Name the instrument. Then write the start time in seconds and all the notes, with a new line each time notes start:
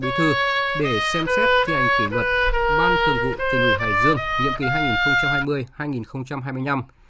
oboe
0.02 C#5
0.83 D#5
1.26 B4
1.66 C#5
2.11 B4
2.52 A#4
3.38 C5
3.78 D5
4.16 D#5
4.61 F5